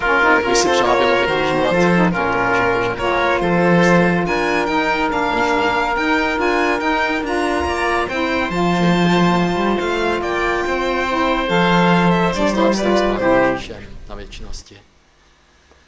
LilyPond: <<
  \new Staff \with { instrumentName = "violin" } { \time 4/4 \tempo 4 = 141 ais'4. c''8 cis''4 c''4~ | c''4 ais'2 cis''4 | c''2 gis''4 g''4 | f''2 g''4 gis''4 |
g''4 ais''2 g''4 | a''2. f''4 | g''2. f''4~ | f''8 e''8 d''8 c''8 d''4 c''4 | }
  \new Staff \with { instrumentName = "oboe" } { \time 4/4 f'4 ais'8 a'8 ais'2 | a'4 f'2 ais'4 | a'2 ais'2~ | ais'1~ |
ais'2 d''4 c''4~ | c''1 | d''4 c''2.~ | c''2 b'4 g'4 | }
  \new Staff \with { instrumentName = "saxophone" } { \time 4/4 cis'8 dis'8 f'2 fis'4 | f'8 dis'8 cis'2 f'4~ | f'2. dis'4 | d'2 dis'4 f'4 |
dis'4 f'2 e'4 | f'1~ | f'2 e'4 a'4~ | a'4 d'8 e'8 f'4 e'4 | }
  \new Staff \with { instrumentName = "cello" } { \time 4/4 ais8 c'8 cis'8 c'8 ais4 dis4 | f4 ais,2 ais4 | f2 d'4 dis'4 | ais2 dis'4 d'4 |
dis'4 d'4 ais4 c'4 | f2~ f8 g8 a4 | ais4 c'2 f4~ | f4 g2 c4 | }
>>